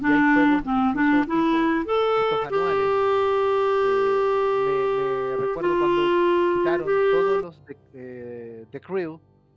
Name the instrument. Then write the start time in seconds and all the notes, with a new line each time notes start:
clarinet
0.00 D4
0.63 C4
0.94 D4
1.27 E4
1.85 A4
2.49 G4
5.59 F4
6.83 G4